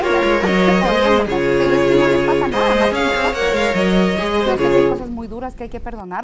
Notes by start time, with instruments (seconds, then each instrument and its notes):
0.00 cello A#3, violin F4 C#5, viola A#4
0.23 cello G#3
0.42 cello F#3, violin C#5 D#5
0.83 cello G#3, viola G#4, violin C5
1.26 cello C#3, viola F4, violin G#4 C#5
2.51 cello G#3, viola G#4, violin C5 D#5
2.91 cello C#4, violin C#5 F5
3.15 cello C4
3.32 cello A#3, viola A#4, violin F#5
3.52 cello G#3, violin F5
3.74 cello F#3, violin D#5
4.17 cello G#3, viola G#4
4.39 violin C5
4.46 viola F#4
4.55 cello C#3, viola F4, violin G#4 C#5